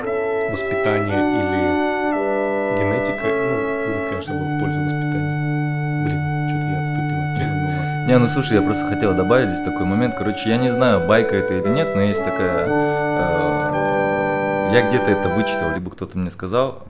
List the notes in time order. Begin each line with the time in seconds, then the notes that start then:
0.00 C#4 E4 A4 E5
0.54 G4
1.07 D4 F#4 F#5
2.12 G3 B4 E5
3.19 A3 C#4 A4
4.24 D3 D4 F#5
8.50 D4
10.05 C#4
10.55 B3 B4
11.10 A3
11.61 G3 E5
12.09 A3 A4
12.16 C#4
12.65 D3 D4 F#5
13.71 G3 B4 G5
15.28 E4